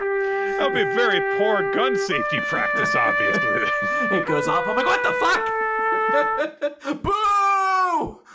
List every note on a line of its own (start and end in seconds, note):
0.00 2.10 G4
2.10 4.25 D5
4.26 5.33 B4
5.33 6.40 A4